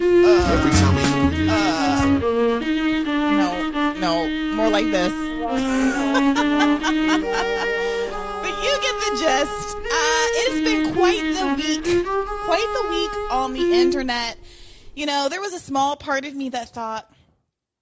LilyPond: \new Staff \with { instrumentName = "viola" } { \time 4/4 \tempo 4 = 137 f'4 dis'4 cis'4 dis'4 | cis'4 ais4 dis'4 d'4 | dis'8 d'8 dis'2.~ | dis'8 c'4 cis'4 d'4 dis'8~ |
dis'8 ais'2 gis'4.~ | gis'2~ gis'8 ais'4. | dis'4 f'8 dis'8 cis'8 dis'8 f'8 g'8 | gis'2. f'4 | }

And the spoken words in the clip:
uh, Every time we move feels uh, just No, no, more like this. but you get the gist. Uh, it has been quite the week, quite the week on the internet. You know, there was a small part of me that thought